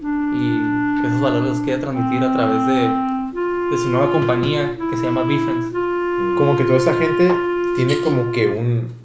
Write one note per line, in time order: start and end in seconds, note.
0.00 1.90 D4
1.90 3.32 C4
3.32 4.75 F4
4.76 5.71 E4
5.71 8.57 F4